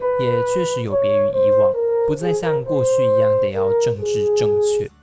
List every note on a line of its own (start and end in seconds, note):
0.00 0.88 B4
0.89 1.33 C#5
1.33 1.73 C5
1.73 2.18 A#4
2.21 2.42 G#4
2.42 2.64 A#4
2.66 3.53 C5
3.53 3.97 A#4
3.98 4.87 G#4